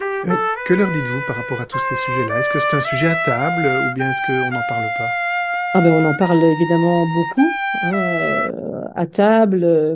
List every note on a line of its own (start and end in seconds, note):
0.00 0.27 G4
0.28 0.56 A4
0.56 1.69 B4
1.72 2.28 C5
2.28 2.84 D5
2.84 3.38 E5
3.38 3.94 F5
3.98 4.51 G5
4.51 6.20 F5
6.20 7.34 A#5
7.37 7.92 G5
7.92 8.49 E5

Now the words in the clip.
Oui. Que leur dites-vous par rapport à tous ces sujets-là? Est-ce que c'est un sujet à table ou bien est-ce qu'on n'en parle pas? Ah ben on en parle évidemment beaucoup hein, euh, à table.